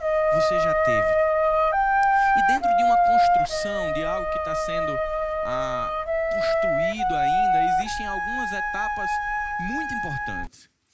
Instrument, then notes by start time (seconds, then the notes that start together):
flute
0.00 D#5
1.72 G5
2.60 F5
3.48 D#5
6.06 E5
6.96 F#5
7.84 G#5